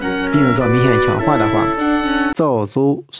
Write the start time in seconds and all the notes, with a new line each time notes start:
0.00 F#3 C#4 A#4 F#5
0.31 E5
0.58 B3 F#4 B4 D5
1.17 C#4 E4 A4 E5
1.76 D4 F#5
2.03 C#4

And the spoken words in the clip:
病灶明显强化的话，灶周